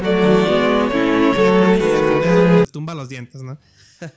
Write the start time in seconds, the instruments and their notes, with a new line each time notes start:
0.00 cello F#3, viola A3, violin F#4 D5
0.47 cello G#3, viola B3
0.87 cello A3, viola C#4, violin E4 C#5
1.35 cello F#3, viola A3, violin A4
1.79 cello D#3, violin F#4 B4
2.22 cello F3, viola G#3, violin G#4